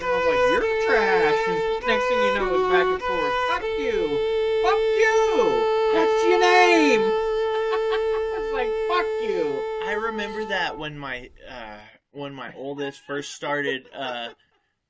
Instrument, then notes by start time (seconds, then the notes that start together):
violin
0.00 B4
0.60 A4
1.81 B4
2.39 F#4
3.00 B4
3.61 A4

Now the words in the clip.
And I was like, You're trash. And next thing you know, it was back and forth. Fuck you. Fuck you. What's your name? I was like, Fuck you. I remember that when my uh, when my oldest first started, uh,